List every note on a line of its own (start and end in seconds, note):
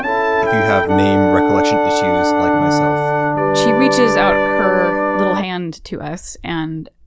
0.00 0.83 C#4
0.00 0.85 E4
0.00 3.36 A4
0.00 0.44 A5
0.45 0.87 G5
0.85 5.44 D4
0.85 2.53 D4
0.85 3.36 F#5
2.53 3.35 D3
3.35 5.43 G3
3.35 5.44 B4
3.35 5.44 D5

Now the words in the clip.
If you have name recollection issues like myself. She reaches out her little hand to us and